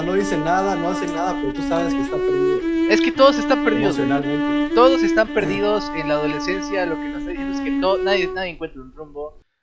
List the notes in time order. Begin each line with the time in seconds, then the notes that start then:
0.00 D4
1.55 C#4
2.07 F#4
2.61 E4
3.15 D4
3.94 C#4
4.23 D4
4.70 E4
5.27 D4
7.35 C#4
7.86 F#4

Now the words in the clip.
no dice nada, no hace nada, pero tú sabes que está perdido. Es que todos están perdidos. Emocionalmente. Todos están perdidos en la adolescencia. Lo que nos está diciendo es que todo, nadie, nadie encuentra un rumbo.